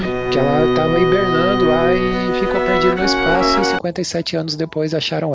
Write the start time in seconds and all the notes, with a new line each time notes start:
0.00 B2 B3 F#4 D#5
2.12 B3
2.53 E5
2.96 A#3 C#4 F#5
3.39 E5
3.60 F#5